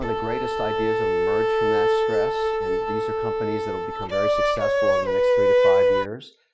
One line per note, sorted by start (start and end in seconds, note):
0.02 4.09 A4
4.10 4.59 D5
4.59 5.06 C#5
5.06 6.06 B4